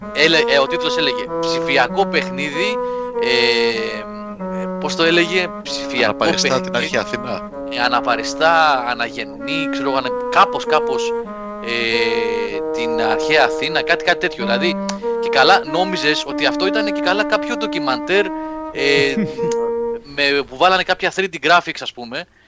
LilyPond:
\new Staff \with { instrumentName = "bassoon" } { \time 4/4 \tempo 4 = 96 gis8 ais8 b4 e4 fis4 | b4 ais4 gis4 fis4 | gis4 cis4 fis4 gis4 | cis2. cis'4 |
b4 ais4 gis4 ais4 | dis2. g4 | ais4 dis'4 d'2~ | d'4 dis'4 dis4 ais4 | }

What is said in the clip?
έλε, ε, ο τίτλος έλεγε ψηφιακό παιχνίδι. Ε, Πώς το έλεγε, ψηφιακό Αναπαριστά παιχνίδι την αρχή Αθηνά. ε, αναπαριστά, αναγεννεί, ξέρω εγώ, ανε- κάπως, κάπως ε, την αρχαία Αθήνα, κάτι, κάτι τέτοιο. Δηλαδή, και καλά νόμιζες ότι αυτό ήταν και καλά κάποιο ντοκιμαντέρ ε, με, που βάλανε κάποια 3D graphics, ας πούμε.